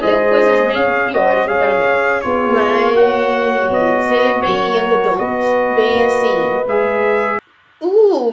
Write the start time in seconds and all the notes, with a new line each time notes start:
0.00 G#3 G#4 C5 D#5
0.72 C#4 C#5 F5
1.13 F#4 C5 D#5
1.47 G#4 C#5 F5
2.21 B3 F4 G#4 C#5
2.94 A#3 F#4 C#5 F#5
3.69 B3 D#5
4.06 B4
4.41 F#3 A#4 C#5
5.17 B3 B4 D#5
5.94 A#3
6.66 G#3 G#4 E5